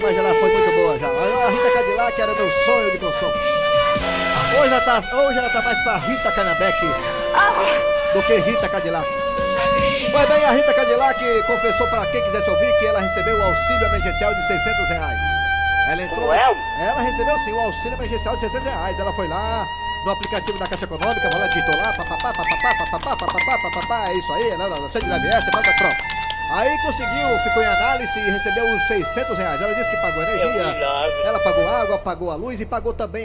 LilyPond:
\new Staff \with { instrumentName = "violin" } { \time 4/4 \tempo 4 = 60 a'4 b'4 cis''4 d''4 | e''4 fis''4 e''4 d''4~ | d''4 cis''4 d''4 e''4 | d''4 e''4 f''4 g''4 |
a''2 ais''2~ | ais''4 g''4 a''4 ais''4~ | ais''4 g''4 a''4 f''4 | g''4 e''2 d''4 | }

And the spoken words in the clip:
mas ela foi muito boa já. A Rita Cadillac era meu sonho de consumo. Hoje ela tá, hoje ela tá mais pra Rita Canambeque do que Rita Cadillac. Pois bem, a Rita Cadillac confessou para quem quisesse ouvir que ela recebeu o auxílio emergencial de 600 reais. Ela entrou. Como é? Ela recebeu sim o auxílio emergencial de 600 reais. Ela foi lá no aplicativo da Caixa Econômica, vai lá, digitou lá, papapá, papapá, papapá, papapá, papapá, é isso aí, não, não, sei de leve essa, pronto. Aí conseguiu, ficou em análise e recebeu os 600 reais. Ela disse que pagou energia, É um ela pagou água, pagou a luz e pagou também